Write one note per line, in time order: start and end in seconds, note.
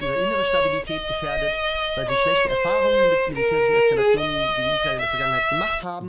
0.00 0.83 C#5
0.87 2.08 D#5
2.08 2.47 C#5
2.47 3.30 C5
3.35 3.96 A#4
3.96 4.17 G#4
4.17 4.98 D#5
4.98 5.82 E5